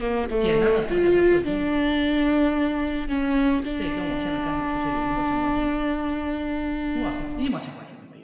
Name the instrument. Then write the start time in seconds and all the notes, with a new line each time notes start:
viola
0.00 A#3
0.30 A3
0.89 F4
1.44 D4
3.08 C#4
3.64 D4